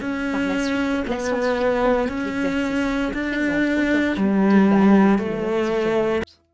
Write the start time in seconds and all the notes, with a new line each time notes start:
0.00 C#4
1.07 B3
2.08 C#4
3.13 D4
4.16 G3
5.18 A3